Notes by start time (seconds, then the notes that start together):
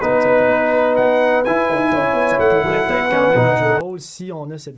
0.00 B3 D#4 B4
0.96 F#5
1.44 E4 G#5
1.69 D#4
1.91 C#4 C#5
2.13 B3
2.39 A3 F#5
2.63 F#3 A4
2.86 B3 B4
3.10 C#4
3.34 B2 D#4
3.61 A4